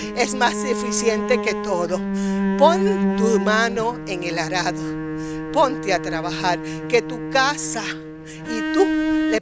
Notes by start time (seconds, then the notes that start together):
0.00 G#3
1.87 G3
3.78 D#3
8.45 D#4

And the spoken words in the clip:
es más suficiente que todo. Pon tu mano en el arado, ponte a trabajar, que tu casa y tú le